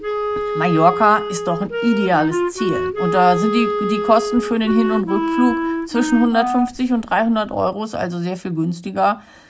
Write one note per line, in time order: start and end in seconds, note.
0.00 1.67 G#4
1.69 2.11 A#4
2.12 2.29 D#4
2.29 2.50 F4
2.55 2.92 F#4
2.92 4.59 G#4
4.64 5.03 F#4
5.03 5.87 E4
5.90 6.29 D#4
6.29 6.70 B3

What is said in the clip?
Mallorca ist doch ein ideales Ziel. Und da sind die, die Kosten für den Hin- und Rückflug zwischen 150 und 300 Euro, also sehr viel günstiger.